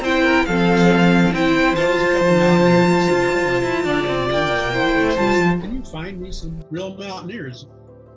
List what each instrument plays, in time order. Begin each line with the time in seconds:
0.00 cello C4, viola E4, violin C5 G5
0.24 violin A#4
0.45 cello F3, viola C4, violin A4 F5
1.32 cello C4, viola E4, violin C5 G5
1.75 viola F4, cello F4, violin A5
2.20 cello F3
3.10 cello F4
3.62 cello E4
3.84 cello D4, violin D5
4.07 cello C4
4.30 cello A#3, violin G5
4.73 viola E4, violin C5
4.95 cello A3
5.16 cello G3, viola F4, violin A5
5.38 cello F3